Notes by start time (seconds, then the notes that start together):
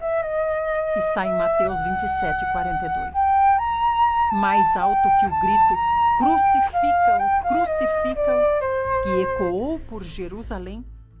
0.00 E5
0.22 D#5
1.22 E5
1.68 F#5
3.13 G5
3.58 A#5
4.30 A5
4.80 G5
5.30 A5
5.74 A#5
6.21 G5
6.72 F5
7.18 G5
7.43 F5
7.66 D#5
8.15 D5
8.60 C5